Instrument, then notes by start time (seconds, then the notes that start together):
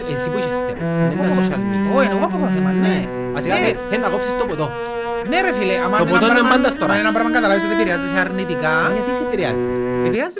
cello
0.00 B3
0.79 E3
1.13 F#3
1.53 G3
2.27 F#3
3.02 B2
3.74 B3
4.51 A#3
5.25 B3
6.02 C#4
6.75 D#4
7.50 E4
7.90 C#4
8.26 B3
9.40 B2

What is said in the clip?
που- εσύ που έχεις θέμα. Είναι Εγώ τα έχω- social media. Όχι, είναι εγώ που έχω θέμα, ναι. Βασικά Ναι. θε- θέλει να κόψεις το ποτό. Ναι ρε φίλε, άμα Το είναι ένα ποτό είναι πράγμα- πάντα στο άμα είναι ράφι. ένα πράγμα καταλάβεις ότι επηρεάζεσαι Μα αρνητικά, γιατί σε επηρεάζει ρε; επηρεάζεσαι